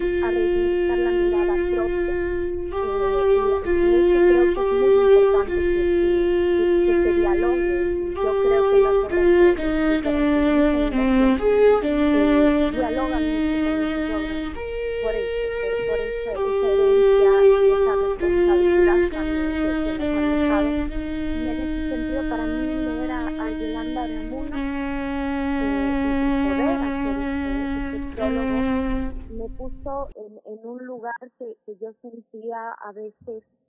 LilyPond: \new Staff \with { instrumentName = "viola" } { \time 4/4 \tempo 4 = 66 f'2. g'4 | f'4 g'4 f'2~ | f'4 g'4 f'8 dis'8 d'4 | c'8 gis'8 d'4 dis'2 |
ais'2 g'2 | f'4 dis'4 d'4 dis'4~ | dis'2. cis'4~ | cis'2. c'4 | }